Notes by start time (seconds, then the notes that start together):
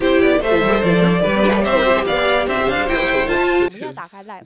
0.00 C4 E4 G4 C5
0.21 B3 D5
0.40 A3 A4 C5 E5
0.61 G3
0.82 F3 D5
1.20 G3 G4 B4
1.63 C4 C5 E5
2.05 B3 D5 F5
2.46 C4 C5 E5
2.68 D4 F5
2.88 E4 G5
3.28 F4 A5